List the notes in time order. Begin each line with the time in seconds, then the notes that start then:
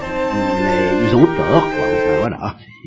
0.00 C4 D#4 C5 A5
0.57 D4 F4
1.14 D#4 G4 A#4 G5
1.72 A4 C5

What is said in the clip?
mais ils ont tort, quoi. Enfin voilà.